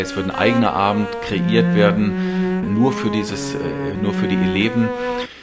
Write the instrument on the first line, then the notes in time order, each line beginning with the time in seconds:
cello
0.00 C#4
0.31 C4
0.65 A#3
1.32 F3
1.98 F#3
2.64 G#3
3.28 C#3
3.94 F#3
4.63 B3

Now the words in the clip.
Es wird ein eigener Abend kreiert werden, nur für dieses, äh, nur für die Eleven.